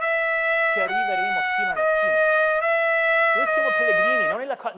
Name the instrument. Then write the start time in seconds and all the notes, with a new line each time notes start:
trumpet
0.00 E5
0.87 F#5
1.75 D#5
2.61 E5
3.46 D#5